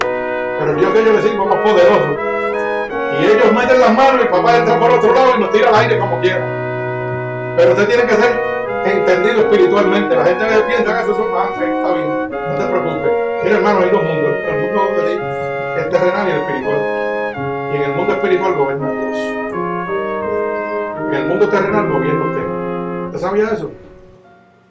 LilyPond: <<
  \new Staff \with { instrumentName = "trumpet" } { \time 4/4 \tempo 4 = 83 b'4 cis''4 dis''4 e''8 gis''8 | fis''8 e''8 dis''4 cis''2 | b'2. dis''4 | f''4 fis''4 gis''4 fis''4~ |
fis''4 f''2 dis''4~ | dis''4 f''4 ais''4 gis''4 | f''2 dis''4 cis''4 | c''4 ais'4 c''4 gis'4 | }
  \new Staff \with { instrumentName = "horn" } { \time 4/4 fis'4. gis'8 ais'4 b'4 | cis''4 b'2 ais'4 | fis'2. b'4~ | b'4 ais'4 b'4 ais'4 |
c''4 cis''2. | c''4 cis''2 c''4 | gis'2.~ gis'8 ais'8~ | ais'8 gis'8 g'2 f'4 | }
  \new Staff \with { instrumentName = "trombone" } { \time 4/4 dis'4 cis'4 fis'4 e'8 dis'8 | cis'4 dis'8 e'16 fis'16 gis'4 fis'8 e'8 | dis'2. fis'4 | gis'4 cis'8 fis'4 f'8 fis'4~ |
fis'4 gis'4 ais'2 | gis'2 fis'4 dis'4 | cis'2 dis'4 f'8 dis'8~ | dis'2 c'2 | }
  \new Staff \with { instrumentName = "tuba" } { \time 4/4 b4 ais4 gis8 fis8 gis4 | ais4 b4 e4 fis4 | b,2. b8 ais8 | gis4 ais8 dis'8 b8 cis'8 fis4 |
dis'4 cis'8 b8 ais8 gis8 fis4 | gis4 cis4 fis4 gis4 | cis4 cis'4 c'4 f8 g8 | gis4 dis4 e4 f4 | }
>>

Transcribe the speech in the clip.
Pero el Dios que yo les sirvo es más poderoso. Y ellos meten las manos y papá entra por otro lado y nos tira al aire como quiera. Pero usted tiene que ser entendido espiritualmente. La gente piensa que eso es, está bien, no te preocupes. Mira hermano, hay dos mundos, el mundo de- el terrenal y el espiritual. Y en el mundo espiritual gobierna Dios. En el mundo terrenal gobierna usted. ¿Usted sabía eso?